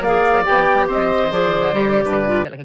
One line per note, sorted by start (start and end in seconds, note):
0.00 0.42 A#3
0.00 0.44 G#4
0.00 0.87 D5
0.00 0.45 F5
0.44 0.88 B3
0.44 1.28 G4
0.44 0.87 G5
0.87 1.30 C4
0.87 2.03 C5
0.87 1.31 D#5
1.30 1.72 F3
1.30 1.72 G#4
1.30 2.45 D5
1.72 2.04 G3
1.72 2.25 G4
2.04 2.45 G2
2.04 2.45 B4
2.25 2.45 F4